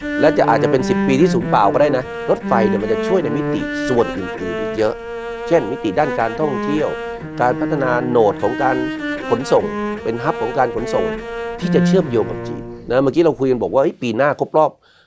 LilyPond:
\new Staff \with { instrumentName = "cello" } { \time 4/4 \tempo 4 = 150 d'4 d4 g4 f8 e8 | d4 ais4 g4 a4 | d4 d'4 c'8 ais8 a4 | ais2. b8 ais8 |
gis4 ais4 dis2~ | dis4 dis'4. d'8 c'8 ais8 | gis4 ais2 a4 | ais4 f4 ais,2 | }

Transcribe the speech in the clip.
และจะอาจจะเป็น 10 ปีที่ศูนย์เปล่าก็ได้นะ รถไฟเนี่ยมันจะช่วยในมิติส่วนอื่น ๆ อีกเยอะ เช่น มิติด้านการท่องเที่ยวการพัฒนาโหนดของการขนส่งเป็นฮับของการขนส่งที่จะเชื่อมโยงกับจีนนะเมื่อกี้เราคุยกันบอกว่าปีหน้าครบรอบ